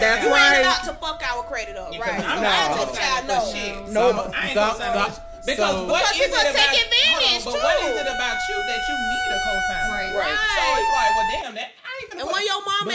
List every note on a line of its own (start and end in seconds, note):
0.00 0.95 F#5
0.95 7.59 E5
7.59 10.45 F#5
10.48 11.42 A5